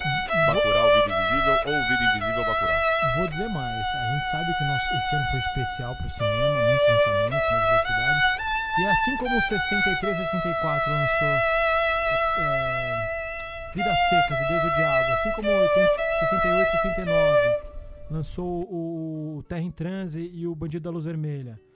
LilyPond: \new Staff \with { instrumentName = "violin" } { \time 4/4 \tempo 4 = 109 fis''8 e''8 d''4 e''4 fis''4 | e''2 fis''2~ | fis''2.~ fis''16 d''8.~ | d''4~ d''16 e''4 fis''4 a''8.~ |
a''8. g''8 fis''4 e''4.~ e''16~ | e''1~ | e''4 f''4 e''2 | d''4 e''2 d''4 | }